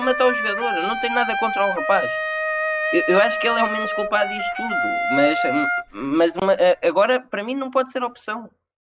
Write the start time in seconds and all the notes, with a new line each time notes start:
0.00 D5
0.60 G5
1.76 D#5
4.13 F#5
4.39 F5
4.55 F#5
4.69 F5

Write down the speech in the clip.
matar o jogador, eu não tenho nada contra o rapaz. Eu, eu acho que ele é o menos culpado disto tudo, mas, mas uma- agora para mim não pode ser opção.